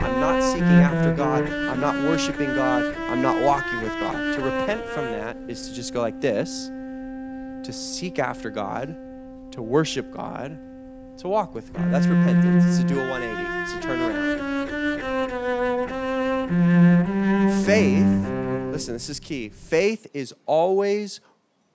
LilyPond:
\new Staff \with { instrumentName = "cello" } { \time 4/4 \tempo 4 = 102 c'4 f8 e8 d8 d'8 cis'4 | d'4 e'4 f'8 e'8 d'8 c'8 | ais4 c'2.~ | c'1~ |
c'1 | f2 f'4. e'8 | d'8 cis'8 d'8 c'8 b4 c'4 | f4 g4 g,4 c4 | }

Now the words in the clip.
I'm not seeking after God. I'm not worshiping God. I'm not walking with God. To repent from that is to just go like this to seek after God, to worship God, to walk with God. That's repentance. It's to do a 180, it's to turn around. Faith, listen, this is key. Faith is always